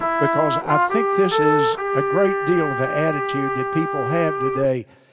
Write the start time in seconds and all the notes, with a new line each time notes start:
0.00 E4
0.68 F4
0.89 G4
1.31 A4
1.77 G4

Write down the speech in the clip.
because I think this is a great deal of the attitude that people have today.